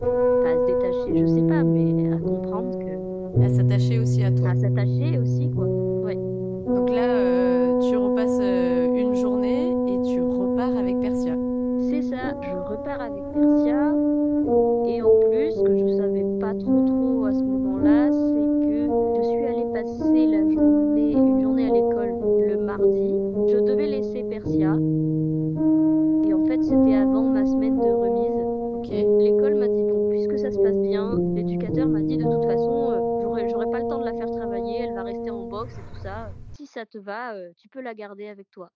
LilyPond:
\new Staff \with { instrumentName = "tuba" } { \time 4/4 \tempo 4 = 54 b4 e4 fis4 b,4~ | b,4 fis4 b2~ | b2. cis'4 | d'4 ais8 a8 g4 c'4 |
d'4 ais4 dis'8 d'8 c'8 ais8 | gis8 g8 gis4 dis4 dis'4 | c'4 ais4 gis4. g8 | f8 dis8 ais2. | }